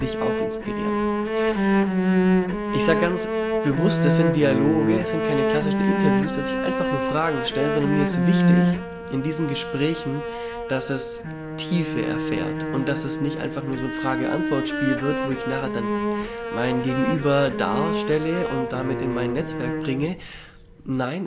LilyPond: \new Staff \with { instrumentName = "cello" } { \time 4/4 \tempo 4 = 96 a4 gis4 a8 g8 fis4 | gis4 a4 e4 a,4 | a4 g4 c'4. ais8 | a8 g8 f4 ais2~ |
ais2 dis2~ | dis2 dis'4. d'8 | c'8 ais8 gis4 ais4 c'8 ais8 | gis4 ais4 ais,4 dis4 | }